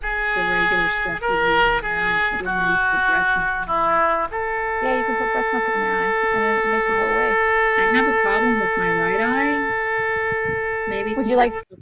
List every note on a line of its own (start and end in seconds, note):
0.02 1.21 G#4
1.21 1.82 A#4
1.82 2.43 G#4
2.44 3.66 F#4
3.66 4.27 E4
4.31 11.63 A4